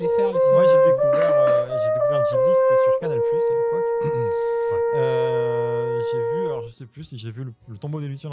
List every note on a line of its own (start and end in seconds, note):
0.00 0.32 A#4
0.32 0.97 C5
0.97 1.65 D5
1.68 1.99 D#5
1.99 2.32 D5
2.32 3.00 C5
3.02 6.72 A#4